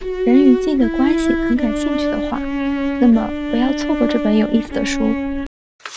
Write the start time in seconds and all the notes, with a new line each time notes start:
0.01 F#4
0.79 E4
1.57 D4
2.33 C#4
3.13 D4
4.70 C#4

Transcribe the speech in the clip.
人与记忆的关系很感兴趣的话，那么不要错过这本有意思的书。